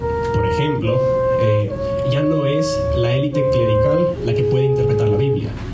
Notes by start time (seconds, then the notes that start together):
0.00 A#4
0.83 C5
1.67 C#5
3.31 C5
4.16 G#4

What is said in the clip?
por ejemplo, eh, ya no es la élite clerical la que puede interpretar la Biblia,